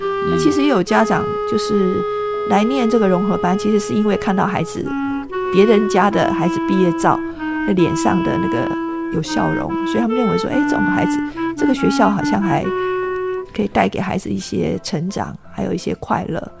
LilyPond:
\new Staff \with { instrumentName = "clarinet" } { \time 4/4 \tempo 4 = 143 g'2 gis'2~ | gis'1~ | gis'2.~ gis'8 cis'8~ | cis'8 fis'2 e'4.~ |
e'4. dis'4 e'4.~ | e'2 dis'4 e'4 | a'4 d'2 e'8 d'8 | cis'4 d'8 e'8 fis'2 | }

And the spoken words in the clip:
那其实也有家长就是来念这个融合班，其实是因为看到孩子别人家的孩子毕业照，那脸上的那个有笑容，所以他们认为说，哎，这种孩子，这个学校好像还可以带给孩子一些成长，还有一些快乐。